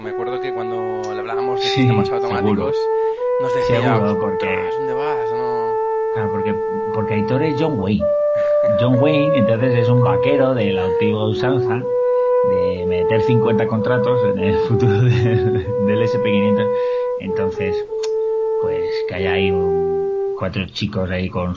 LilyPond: \new Staff \with { instrumentName = "horn" } { \time 4/4 \tempo 4 = 94 fis'2 g'2 | a'4 b'4 a'2~ | a'1~ | a'8 d''4. cis''4 b'4~ |
b'8 ais'4 fis'4 b'4. | a'4. b'4 a'8 g'8 fis'8~ | fis'8 b'2~ b'8 a'8 gis'8 | a'2 g'2 | }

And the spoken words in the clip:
me acuerdo que cuando le hablábamos de sí, sistemas automáticos seguro. nos decía, seguro, porque... ¿dónde vas? No... Claro, porque, porque Aitor es John Wayne. John Wayne, entonces es un vaquero de la antigua usanza de meter 50 contratos en el futuro de, del SP500. Entonces, pues que haya ahí cuatro chicos ahí con